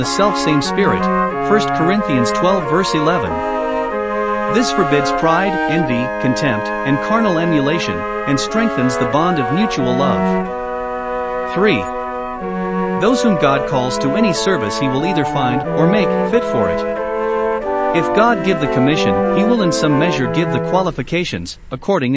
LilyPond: <<
  \new Staff \with { instrumentName = "flute" } { \time 4/4 \tempo 4 = 92 cis''4. dis''8 f''4 dis''4 | cis''4 dis''2 f''4 | g''4 gis''2. | dis''4 e''4 fis''4 e''4 |
dis''2. cis''4 | d''4 e''4 cis''4 fis''4 | d''4 e''4 c''4 d''4 | e''4 d''4 c''4 b'4 | }
  \new Staff \with { instrumentName = "flute" } { \time 4/4 gis'4 ais'8 c''8 cis''4 c''4 | ais'4 gis'8 ais'8 c''4 cis''8 c''8 | ais'4 c''2.~ | c''4 cis''2 ais'4 |
b'2. ais'4 | b'2 a'2 | gis'8 a'8 b'4 a'4 g'8 f'8 | e'8 fis'8 g'8 f'8 e'8 fis'8 gis'4 | }
  \new Staff \with { instrumentName = "trombone" } { \time 4/4 f'4 fis'4 gis'2 | f'4 dis'4 gis'2 | dis'1 | gis'2 fis'2~ |
fis'1~ | fis'4 e'2 d'8 cis'8 | b4 e'2 d'4 | g8 a8 b4 c'8 d'8 e'4 | }
  \new Staff \with { instrumentName = "cello" } { \time 4/4 cis'4 fis4 cis4 gis4 | ais4 c'4 gis4 cis'4 | dis'4 gis2.~ | gis4 cis'8 b8 ais4 fis4 |
b2. fis4 | b8 a8 gis4 a4 d4 | e8 fis8 gis4 a4 b4 | c'4 g4 a4 e4 | }
>>